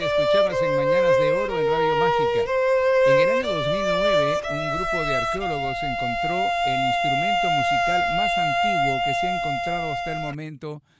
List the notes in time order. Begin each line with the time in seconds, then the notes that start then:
0.00 D5
0.51 C5
1.48 A#4
2.46 C5
3.43 D5
4.43 E5
5.40 F5